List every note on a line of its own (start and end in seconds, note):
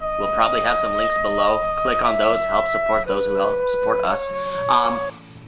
0.00 2.03 D#5
2.03 3.05 E5
3.06 4.07 B4
4.09 5.10 C#5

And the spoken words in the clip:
We'll probably have some links below. Click on those, help support those who help support us. Um,